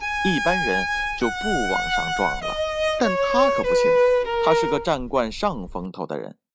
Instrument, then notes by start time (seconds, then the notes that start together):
violin
0.00 G#5
1.20 F#5
2.41 D#5
3.02 C#5
3.63 B4
4.24 A#4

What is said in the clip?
一般人就不往上撞了。但他可不行，他是个占惯上风头的人，